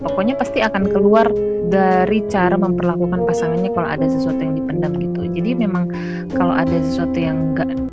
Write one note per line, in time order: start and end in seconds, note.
0.00 0.79 C#4
0.79 2.36 G#3
2.38 3.15 F3
3.15 3.94 A#3
3.97 4.72 C4
4.72 6.29 F3
6.31 7.89 C4